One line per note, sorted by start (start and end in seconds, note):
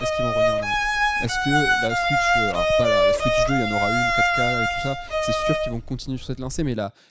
0.00 0.62 D#5
0.62 1.26 G#5
1.28 1.89 F#5
1.89 2.53 F5
2.54 2.84 D#5
2.84 3.16 D5
3.19 3.48 D#5
3.48 5.07 F5
5.10 5.74 D#5